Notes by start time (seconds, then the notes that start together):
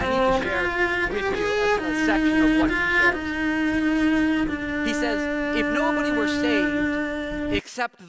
0.00 C4
0.43 F4
1.11 G4
1.34 G#4
1.78 D#4
2.68 F4
3.12 D#4
4.47 D4